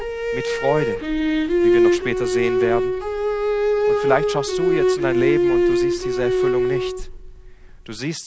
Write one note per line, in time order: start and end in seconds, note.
0.00 1.00 A#4
1.00 1.48 D#4
1.48 1.98 F4
2.00 3.00 F#4
3.00 4.48 G#4
4.48 4.98 F#4
4.98 5.98 F4
6.00 7.00 F#4